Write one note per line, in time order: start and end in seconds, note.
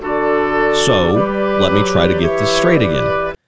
0.00 1.11 D3
0.00 1.11 F#4
0.00 1.13 A4
0.00 2.20 D5
1.13 1.68 G3
1.13 3.35 G4
1.13 2.22 B4
1.69 2.22 F#3
2.20 3.34 E3
2.20 2.78 C#5
2.20 2.75 E5
2.75 3.34 B4
2.75 3.31 D5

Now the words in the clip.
So, let me try to get this straight again.